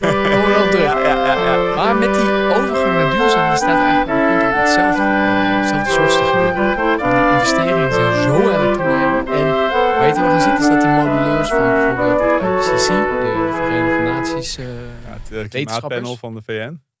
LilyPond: <<
  \new Staff \with { instrumentName = "flute" } { \time 4/4 \tempo 4 = 133 d''2 e''8 f''8 d''4~ | d''2 e''4 fis''4 | g''4 e''4 fis''4 g''4~ | g''2.~ g''8 f''8~ |
f''8 e''4 d''2 c''8~ | c''8 e''4 fis''4 g''4 fis''8~ | fis''8 e''2 d''4 cis''8~ | cis''8 b'2.~ b'8 | }
  \new Staff \with { instrumentName = "oboe" } { \time 4/4 b'2 c''2 | b'2 c''2 | b'4 a'2 b'4~ | b'4 c''4. b'8 c''8 d''8~ |
d''4 c''4. b'4 g'8~ | g'8 c''2 b'4 a'8~ | a'8 b'4 fis'4. gis'8 a'8~ | a'2 gis'2 | }
  \new Staff \with { instrumentName = "clarinet" } { \time 4/4 g'2. a'4 | g'2. a'4 | d'4 e'4 d'2~ | d'4 g'4. f'8 e'8 d'8~ |
d'8 e'8 g'8 a'8 d'8 g'8 f'8 e'8~ | e'8 g'4 a'4 d'4.~ | d'4. cis'4 d'8 e'8 fis'8~ | fis'4. e'2~ e'8 | }
  \new Staff \with { instrumentName = "bassoon" } { \time 4/4 g2 c'4 f4 | g2 c'4 a4 | b4 cis'4 d'4 g4~ | g4 e4 f8 g8 a8 b8~ |
b8 c'4 f4 g4 c8~ | c8 c'4 b8 a8 b8 cis'8 d'8~ | d'8 gis4 ais4 b4 fis8 | e8 d8 b,8 e2~ e8 | }
>>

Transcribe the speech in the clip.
komen we nog op terug. ja, ja, ja. ja. Maar met die overgang naar duurzaam, dan staat eigenlijk op het punt om iets zelfde, eh, hetzelfde soorts te gebeuren. Gewoon die investeringen die zijn zo aan het toenemen. En waar je het heel erg aan ziet, is dat die modelleurs van bijvoorbeeld het IPCC, de Verenigde Naties, eh Ja, het klimaatpanel van de VN.